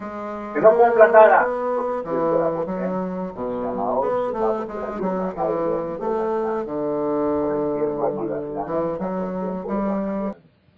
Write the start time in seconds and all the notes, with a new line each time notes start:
0.00 G#3
0.68 A#3
1.36 B3
2.04 E3
2.65 F#3
3.34 B2
4.00 B3
4.32 A3
4.67 G#3
5.01 F#3
5.35 E3
5.99 A3
6.65 D3
8.66 E3
8.98 F#3
9.67 G3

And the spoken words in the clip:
que no cumplan nada, porque estudien Torah. ¿Por qué? Shamaor Sheba, porque la luz que hay dentro de la Torah, con el tiempo, con el tiempo lo va cambiando.